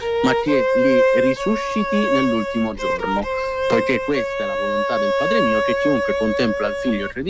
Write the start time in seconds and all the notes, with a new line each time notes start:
0.00 A#4
0.46 C5
1.36 C#5
2.78 C5
2.99 A#4
3.22 C5
4.12 C#5